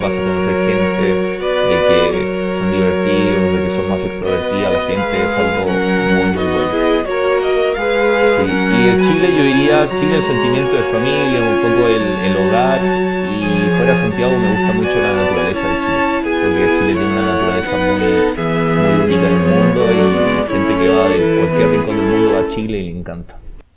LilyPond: <<
  \new Staff \with { instrumentName = "violin" } { \time 4/4 \tempo 4 = 85 cis''2 d''4 cis''4~ | cis''2 dis''4 f''4 | fis''4 dis''4 cis''8 dis''8 f''4 | fis''8. gis''4~ gis''16 ais''4 gis''4~ |
gis''4 a''2 gis''4 | a''4 gis''8 a''16 gis''16 a''4 gis''4 | fis''2 e''4 cis''4 | d''4 cis''4 b'4 a'4 | }
  \new Staff \with { instrumentName = "violin" } { \time 4/4 ais'2 b'4 ais'4~ | ais'2 b'2 | ais'4 fis'8 gis'8 ais'4 b'4 | ais'8. b'16 cis''2.~ |
cis''1~ | cis''4 d''4 cis''4 gis'4 | cis''4 b'8 a'8 gis'2 | fis'4 e'8 a'4 gis'8 e'4 | }
  \new Staff \with { instrumentName = "viola" } { \time 4/4 fis'1~ | fis'2. gis'4 | cis'4 dis'8 e'8 fis'4 gis'4 | cis'8 fis'4 f'8 fis'2 |
f'4 fis'2 gis'4 | fis'2 e'2~ | e'4 dis'4 b4 cis'8 b8 | a8 b8 cis'8. d'16 e'8 b8 cis'4 | }
  \new Staff \with { instrumentName = "cello" } { \time 4/4 fis2 b4 fis4~ | fis2 b4 gis4 | fis4 b4 ais4 gis4 | fis4 cis4 fis8 gis8 ais8 b8 |
cis'4 fis2 f4 | fis4 b4 cis'4 b4 | a4 b4 e4 f4 | fis8 gis8 a4 e4 a4 | }
>>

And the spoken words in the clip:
vas a conocer gente, de que son divertidos, de que son más extrovertidas la gente, es algo muy, muy bueno. Sí, y de Chile yo diría, Chile el sentimiento de familia, un poco el, el hogar, y fuera Santiago me gusta mucho la naturaleza de Chile. Creo que Chile tiene una naturaleza muy, muy única en el mundo y gente que va de cualquier rincón del mundo a Chile y le encanta